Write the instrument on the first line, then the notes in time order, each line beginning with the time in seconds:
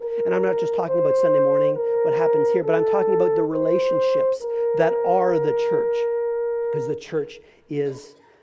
horn
0.00 A#4
0.87 C5
1.75 A#4
2.63 A4
3.51 C5
4.40 A#4